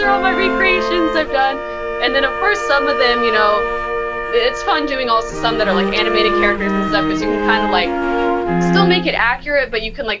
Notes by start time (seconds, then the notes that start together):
0.00 A3 C4 C5 F5
0.64 F4 D#5
1.23 A#3 A#4 D5
5.32 D#3 G4 D#5
5.64 G3
5.91 A#3 F4 D5
6.27 G#3
6.56 G3 D#4 D#5
6.88 D#3
7.20 G#3 G#4 C5
7.80 A#3 C#4 F4 A#4
8.45 F3 C4 G#4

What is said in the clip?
are all my recreations I've done. And then, of course, some of them, you know, it's fun doing also some that are like animated characters and stuff because you can kind of like still make it accurate, but you can like